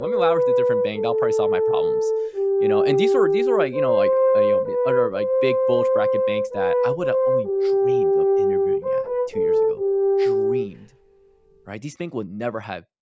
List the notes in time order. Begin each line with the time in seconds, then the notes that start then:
0.00 B4
0.94 A4
2.33 G4
3.72 C5
4.65 B4
5.12 C5
6.51 B4
7.00 C5
7.44 G4
8.82 C5
9.05 B4
9.33 A4
9.76 G4